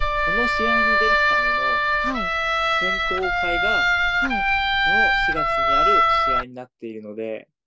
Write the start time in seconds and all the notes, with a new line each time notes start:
0.00 D5
2.13 E5
3.21 F5
4.29 G5
5.35 E5